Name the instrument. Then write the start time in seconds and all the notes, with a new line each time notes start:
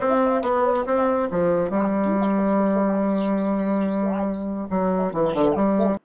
bassoon
0.00 C4
0.42 B3
0.86 C4
1.30 F3
1.70 G3
4.70 F#3
5.13 E3
5.33 D3
5.55 G3